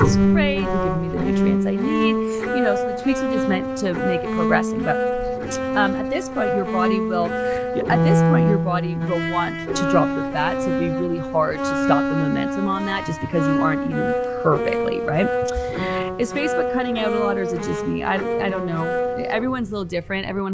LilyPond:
\new Staff \with { instrumentName = "double bass" } { \time 4/4 \tempo 4 = 99 g4 fis4 g4 a4 | b4 c'4. b8 a4 | b4 c'4. b8 a4 | b4 e2 e'4 |
cis'4 c'2 cis'4~ | cis'4 dis'4 cis'4 b4 | ais4 b4 fis4 b4 | ais4 gis4 ais8 fis8 b4 | }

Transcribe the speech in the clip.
is great. They're giving me the nutrients I need, you know, so the tweaks are just meant to make it progressing. But um, at this point your body will at this point your body will want to drop the fat so it'd be really hard to stop the momentum on that just because you aren't eating perfectly right? Is facebook cutting out a lot or is it just me? I, I don't know. Everyone's a little different. Everyone